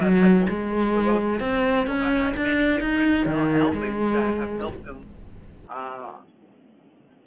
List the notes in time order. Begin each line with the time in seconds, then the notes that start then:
0.00 F#3
0.49 G#3
1.40 C4
1.86 C#4
2.36 D4
2.80 D#4
3.26 D#3
3.73 G#3